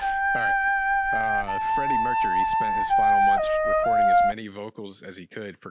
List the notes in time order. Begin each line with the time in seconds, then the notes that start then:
0.00 G5
1.46 A5
2.89 G5
3.37 D#5
3.83 F5